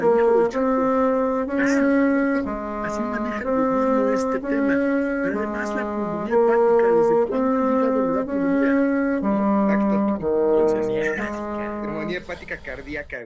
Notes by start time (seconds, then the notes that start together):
0.00 A#3
0.52 C4
1.46 C#4
2.45 G#3
3.43 C4
4.41 C#4
5.33 G#3
6.29 A#3
7.30 C4
8.26 C#4
9.21 G3
10.19 D#3
11.16 G#3